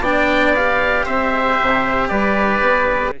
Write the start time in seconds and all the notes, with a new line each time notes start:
0.00 B3 D4 D5 G5
0.55 G4 F5
1.05 C4 C5 E5
1.61 C3
2.08 G3 B4 D5
2.60 B3